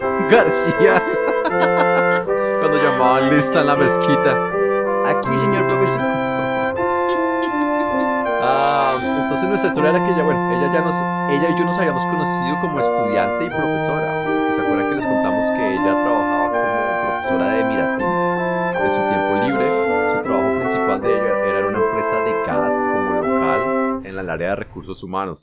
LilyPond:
<<
  \new Staff \with { instrumentName = "trumpet" } { \time 4/4 \tempo 4 = 80 c''2 f''4 d''4 | e''8 d''2~ d''8 c''4 | g''4 a''2 g''4~ | g''4 a''2.~ |
a''4 f''4 g''2 | a''2 g''2 | a''4 g''4 f''4 e''4 | d''4 c''4 d''4 e''4 | }
  \new Staff \with { instrumentName = "horn" } { \time 4/4 g'4 a'8 b'8 c''4 b'4 | c''2 b'4 g'4 | c''2 d''2 | c''1~ |
c''4 d''4 ais'2 | dis''4 d''2 c''4~ | c''4. b'8 a'4 g'8 a'8 | b'4 a'4 g'2 | }
  \new Staff \with { instrumentName = "trombone" } { \time 4/4 e'2 a'4 g'4~ | g'4 a'4 g'8 f'8 e'4~ | e'4 f'2. | e'4 f'2.~ |
f'2 dis'4 g'4 | dis'4 f'2 e'4 | f'8 e'8 d'4 c'8 d'8 e'8 fis'8 | g'4 e'4 d'4 c'4 | }
  \new Staff \with { instrumentName = "tuba" } { \time 4/4 c'8 b8 a4 f4 g4 | c'4 f4 g4 c4 | c'4 f'8 e'8 d'8 c'8 ais4 | c'4 f2.~ |
f4 ais4 dis4 dis'8 d'8 | c'4 d'4 ais4 c'4 | f4 g4 a8 b8 c'4 | g4 a4 b4 c'4 | }
>>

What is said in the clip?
García. Cuando Ah, llamaban lista en la mezquita. Aquí, señor profesor. Ah, entonces nuestra historia era que ella, bueno, ella ya nos, ella y yo nos habíamos conocido como estudiante y profesora, porque se acuerdan que les contamos que ella trabajaba como profesora de Emiratí en su tiempo libre. Su trabajo principal de ello era en una empresa de gas como local en el área de recursos humanos.